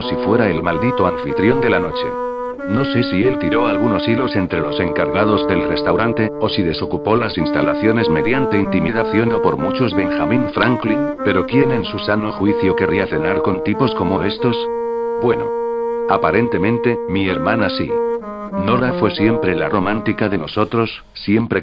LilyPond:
\new Staff \with { instrumentName = "bassoon" } { \time 4/4 \tempo 4 = 94 b,4 b4 ais4 b4 | cis'4 d'2 d4~ | d2.~ d8 d'8~ | d'8 ais8 a8 g8 a8 ais8 c'8 d'8~ |
d'8 dis'8 d'8 c'8 ais8 gis4 ais8~ | ais8 dis4 a4 ais4.~ | ais2. c'4 | ais8 gis8 g8 f8 dis4 gis4 | }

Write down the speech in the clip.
si fuera el maldito anfitrión de la noche. No sé si él tiró algunos hilos entre los encargados del restaurante, o si desocupó las instalaciones mediante intimidación o por muchos Benjamin Franklin, pero ¿quién en su sano juicio querría cenar con tipos como estos? Bueno. Aparentemente, mi hermana sí. Nora fue siempre la romántica de nosotros, siempre